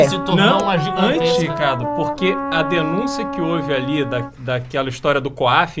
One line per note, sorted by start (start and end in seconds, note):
0.00 0.36 C#4
0.36 0.72 E4
0.75 1.11 F#4
1.13 1.44 B3
1.44 1.80 E4
1.80 2.16 D4
2.16 4.33 C#4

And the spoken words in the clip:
ele se tornou Não, uma antes, gigantesca... Ricardo, porque a denúncia que houve ali da, daquela história do COAF